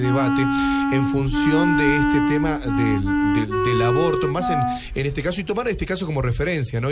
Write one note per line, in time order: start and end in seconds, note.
0.00 1.29 C#4
1.29 2.61 D4
2.61 3.01 C#4
3.01 3.45 D4
3.48 4.35 F#4
4.36 4.79 B3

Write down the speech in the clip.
debate en función de este tema del, del, del aborto, más en, en este caso, y tomar este caso como referencia, ¿no?